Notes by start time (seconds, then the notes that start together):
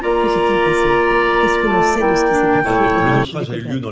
0.00 A#3 F4 D5 A#5
1.65 A3 A5
1.98 A#3 E4 G5
2.30 D4
2.63 A3 E4 C#5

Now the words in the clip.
Que s'est-il passé Qu'est-ce que l'on sait de ce qui s'est passé Le naufrage a eu lieu dans